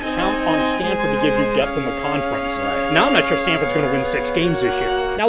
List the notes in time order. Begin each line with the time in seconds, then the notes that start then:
0.00 C4 D#4 D#5 G#5
0.81 G#3 G#4 C5
1.61 C#4 C#5 F5
3.60 B3
4.40 A#3 F#4 F#5